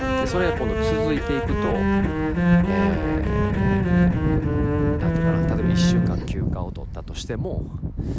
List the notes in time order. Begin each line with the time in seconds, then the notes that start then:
0.00 C4
0.27 A#3
0.57 A3
1.18 A#3
1.49 G#3
1.75 G3
2.05 D#3
2.35 F3
2.64 G3
2.94 D#3
3.24 G#3
3.56 G3
3.83 F3
4.13 D#3
4.43 D3
4.99 E3
5.60 F3